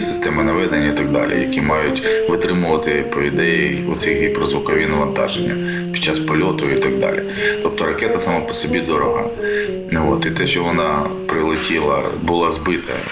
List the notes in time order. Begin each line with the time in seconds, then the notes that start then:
0.00 F4
0.36 E4
0.69 D4
1.31 C4
1.67 A#3
1.85 C4
2.02 A3
2.65 A#3
3.31 F3
3.99 G#3
4.66 G3
5.35 F3
6.02 D#3
6.68 G3
7.36 G#3
8.05 A#3
8.67 B3
9.02 A#3
9.36 G#3
9.65 F#3
10.03 E3
10.36 C#3
10.68 F#3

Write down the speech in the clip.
системи наведення і так далі, які мають витримувати, по ідеї, оці гіперзвукові навантаження під час польоту і так далі. Тобто ракета сама по собі дорога. От, і те, що вона прилетіла, була збита